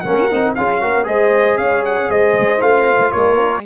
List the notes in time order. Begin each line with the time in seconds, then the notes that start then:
0.00 A#3 C#4 A#4 F#5
0.30 C4 D#4
0.55 C#4 F4 G#4 F5
0.80 F#4 A#4
1.04 G#3 G#4 C5 D#5
1.57 C#4 C#5 F5
1.85 F#5
2.09 G#3 C5 D#5
2.60 A3 F4 F5
3.11 A#3 A#4 C#5